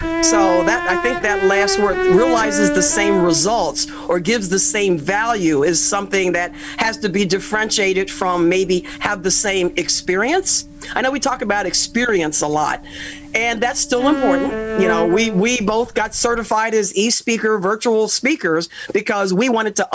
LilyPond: \new Staff \with { instrumentName = "cello" } { \time 4/4 \tempo 4 = 124 e'4. f'4 g'4. | fis'8 e'8 d'4 e'4 d'4~ | d'1~ | d'1~ |
d'1~ | d'1~ | d'1~ | d'4 cis'4 a2 | }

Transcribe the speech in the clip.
So that I think that last word realizes the same results or gives the same value is something that has to be differentiated from maybe have the same experience. I know we talk about experience a lot, and that's still important. You know, we we both got certified as e-speaker virtual speakers because we wanted to